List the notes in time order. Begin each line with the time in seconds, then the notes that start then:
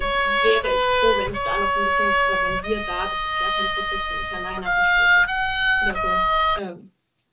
0.00 C#5
0.63 B4
1.33 C#5
2.63 D#5
4.65 F5
5.27 F#5
5.94 D#5